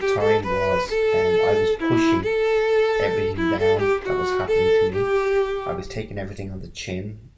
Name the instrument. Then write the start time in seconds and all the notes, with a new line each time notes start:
violin
0.00 G4
0.20 A4
0.43 B4
0.90 A4
1.79 E4
2.23 A4
3.37 E4
3.59 A4
3.79 G4
4.05 F#4
4.47 A4
4.93 G4